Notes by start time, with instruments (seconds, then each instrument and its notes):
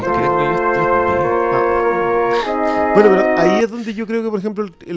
0.00 bassoon A3, horn F4, flute C5, trumpet C5
1.22 bassoon A#3, trumpet C#5
1.82 flute A#4
2.42 bassoon C4, horn D#4, flute G#4, trumpet D#5
3.02 flute F#4